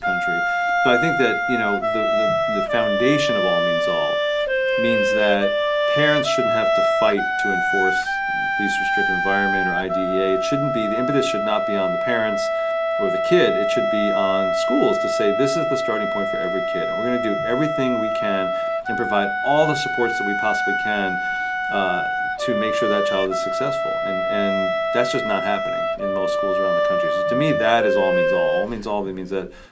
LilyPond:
\new Staff \with { instrumentName = "clarinet" } { \time 4/4 \tempo 4 = 67 f''2 e''4 d''4~ | d''4 c''4 d''4 e''4 | fis''4 g''2 e''4~ | e''1~ |
e''1~ | e''4 fis''2.~ | fis''4 d''4 e''2~ | e''4 d''2 c''4 | }